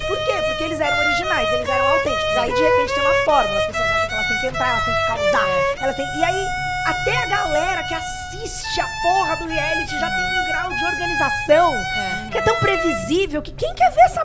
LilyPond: \new Staff \with { instrumentName = "violin" } { \time 4/4 \tempo 4 = 146 dis''2 f''4 dis''4 | cis''4 dis''4 b'4 cis''4 | dis''4 e''4 fis''4 e''4~ | e''8 d''8 cis''4 fis''2~ |
fis''1~ | fis''4 a''2 gis''4 | fis''2 gis''2 | fis''2 e''2 | }